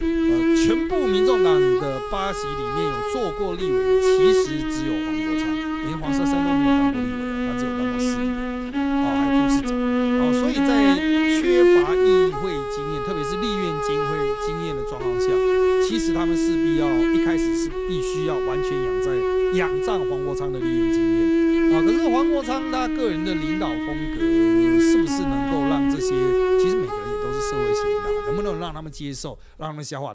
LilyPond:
\new Staff \with { instrumentName = "viola" } { \time 4/4 \tempo 4 = 67 e'4 fis'4 gis'2 | fis'4 dis'4.~ dis'16 cis'4 b16~ | b4.~ b16 cis'4 b4 cis'16~ | cis'16 dis'8 f'8 fis'8 gis'2~ gis'16~ |
gis'8. fis'4 e'2 fis'16~ | fis'2. e'4~ | e'4 dis'2 e'4 | cis'4 fis'4 gis'2 | }